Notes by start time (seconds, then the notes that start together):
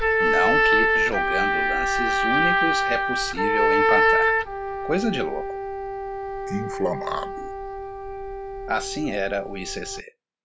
0.00 A4
1.12 G4
3.36 A4
4.44 G4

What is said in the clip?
não que jogando lances únicos é possível empatar. Coisa de louco. Inflamado. Assim era o ICC.